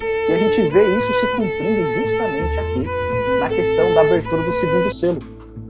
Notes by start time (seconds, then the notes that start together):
0.00 A4
0.70 B4
1.40 A4
2.85 B4
3.49 A4
4.24 B4